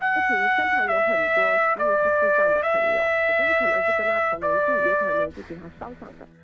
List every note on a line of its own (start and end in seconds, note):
0.00 0.87 F#5
0.87 1.76 E5
1.78 2.62 D5
2.62 4.39 E5
4.42 5.30 D5